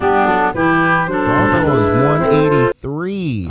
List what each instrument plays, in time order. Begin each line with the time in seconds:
0.00 tuba G3, clarinet B3, oboe D4, flute G4
0.25 tuba F#3, flute A4
0.53 tuba E3, clarinet E4, oboe G4, flute B4
1.06 tuba F#3, clarinet D4, oboe A4, flute C5
1.63 tuba G#3, oboe E4, flute B4
2.18 tuba A3, clarinet C4, flute C5
2.43 clarinet F4, oboe A4